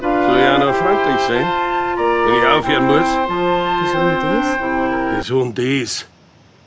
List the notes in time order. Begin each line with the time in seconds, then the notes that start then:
0.00 D4 F4 B4 F5
0.65 E4 G4 C5 G5
1.32 F4 A5
1.96 A#3 D5 A#5
2.61 C4 E4 C5 G5
3.26 F3 F4 A5
3.93 C4 G5
4.24 D4
4.59 C3 E4
4.90 A#4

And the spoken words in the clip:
Soll ja noch freundlich sein, wenn ich aufhören muss. wieso denn das? Wieso denn das?